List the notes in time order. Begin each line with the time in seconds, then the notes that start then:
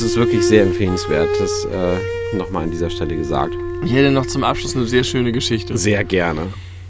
0.00 F4
0.86 G#4
1.72 A#4
2.53 F4